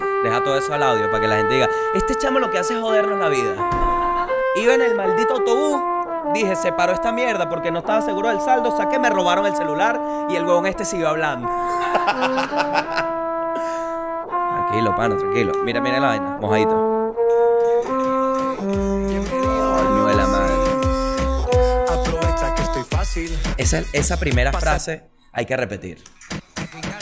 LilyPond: \new Staff \with { instrumentName = "trombone" } { \time 4/4 \tempo 4 = 84 g'4 a'2. | g'4 f'4 c''8 ais'8 a'8 g'8 | f'8 e'16 d'16 e'2 d'4~ | d'2. e'4 |
f'4 c'8 d'8 e'2 | f'4 g'4 cis'4 a4 | ais4 c'4 g4 c'4~ | c'2 b4 e'4 | }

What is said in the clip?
Deja todo eso al audio para que la gente diga, este chamo lo que hace es jodernos la vida. Iba en el maldito autobús, dije, se paró esta mierda porque no estaba seguro del saldo, saqué, me robaron el celular y el huevón este siguió hablando. tranquilo, pana, tranquilo. Mira, mira la vaina, mojadito. Coño de la madre. Aprovecha que estoy fácil. Esa, esa primera frase hay que repetir.